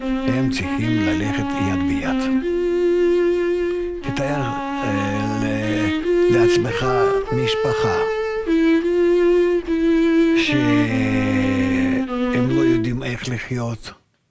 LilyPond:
\new Staff \with { instrumentName = "viola" } { \time 4/4 \tempo 4 = 149 c'4. cis'8 dis'4 cis'4~ | cis'4 c'4 f'2~ | f'2 cis'2~ | cis'2 dis'4 f'4~ |
f'8 ais'8 g'4 a'2~ | a'4 e'4 f'2 | e'2 d'4 c'4~ | c'2 b4 e'4 | }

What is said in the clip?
הם צריכים ללכת יד ביד. תתאר אה, לעצמך משפחה שהם לא יודעים איך לחיות